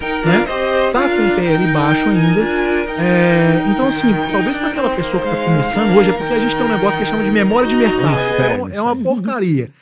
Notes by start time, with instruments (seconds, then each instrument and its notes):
0.00 cello D#4, viola D#4, violin A#4 G5
0.22 cello D4, viola F4, violin F5
0.45 cello C4, viola G4, violin C5 D#5
0.94 cello D4, viola F4, violin A#4 F5
1.44 viola D#4, cello D#4, violin G5
2.14 violin G#5
2.38 cello D4, viola F4
2.86 cello D#4, viola D#4, violin G5
3.81 cello D#3
4.29 cello D#4
4.52 cello D4
4.75 cello C4, violin C5
5.00 cello A#3
5.23 cello G#3, violin F5
5.73 cello A#3, viola D4, violin A#4
6.16 cello D#3, viola D#4, violin G5
7.38 violin A#5
7.61 cello D#4, viola F#4, violin D#5
8.08 cello B3, viola G#4, violin G#5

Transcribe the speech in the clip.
né? Tá com o PL baixo ainda. É, então, assim, talvez para aquela pessoa que está começando hoje, é porque a gente tem um negócio que chama de memória de mercado. inferno então, isso é uma porcaria.